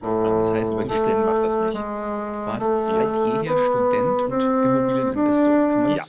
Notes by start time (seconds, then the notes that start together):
0.02 A2
0.88 A3
1.73 G#3
2.58 A3
3.46 B3
4.29 C4
5.14 D4